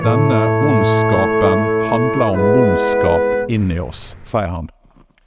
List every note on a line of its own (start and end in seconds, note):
0.00 1.17 A2
0.00 2.32 A3
0.00 3.46 E4
0.00 2.31 C#5
1.17 2.32 A3
2.33 3.48 G#3
2.33 3.49 B3
2.33 3.49 B4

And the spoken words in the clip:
denne vondskapen handler om vondskap inni oss, sier han.